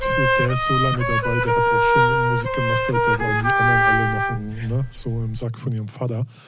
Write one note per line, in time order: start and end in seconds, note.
0.00 0.48 C5
0.48 0.97 D#5
0.99 1.22 C#5
1.22 1.46 B4
1.46 2.44 A#4
2.44 2.92 C5
2.92 3.17 A#4
3.18 3.43 G#4
3.43 4.41 G4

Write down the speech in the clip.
der ist so lange dabei, der hat auch schon Musik gemacht, da waren die anderen alle noch ein, ne, so im Sack von ihrem Vater,